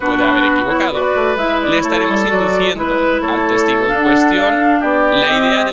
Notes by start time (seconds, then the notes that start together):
0.00 B3 D4 F#4 B4
0.66 E4 C#5
0.91 F#4 B4 D5
1.15 A3
1.36 G#3 E4 E5
1.61 D5
1.80 A3 A4 C#5
2.08 G3
2.26 F#3 F#4 D5
2.74 G#3 E4 B4
3.21 A3 A4 C#5
3.86 D4 F5
4.00 F#5
4.35 F5
4.79 B3 G4 D5
5.25 C4 D#5